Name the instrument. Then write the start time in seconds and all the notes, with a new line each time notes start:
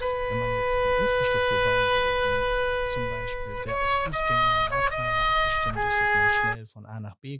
oboe
0.00 B4
3.67 C#5
4.12 D#5
4.70 C#5
4.90 D#5
5.75 G#4